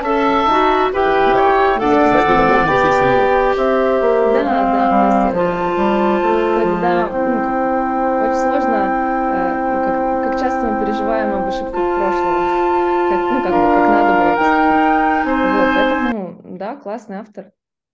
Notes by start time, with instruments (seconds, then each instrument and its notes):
0.00 bassoon C#4, clarinet A4, oboe E5, flute A5
0.46 bassoon D#4, clarinet F#4
0.92 bassoon E4, clarinet G4, oboe B4, flute G5
1.36 oboe C#5
1.77 bassoon D4, clarinet A4, oboe D5, flute F#5
2.25 bassoon C4
2.66 bassoon B3, clarinet G4, flute G5
3.56 bassoon C4, oboe C5, flute E5
4.00 bassoon A#3
4.43 bassoon G#3, clarinet C4, flute F5
4.89 bassoon G3
5.31 bassoon F3, clarinet F4, flute A5
5.76 bassoon G3
6.22 bassoon A3
6.62 bassoon F3
7.07 bassoon C4, clarinet E4, flute G5
11.72 bassoon F4, clarinet F4, flute A5
13.48 bassoon D4, oboe A#4, flute F5
14.35 bassoon D#4, clarinet D#4, flute G5
15.23 bassoon C4, oboe C5, flute G#5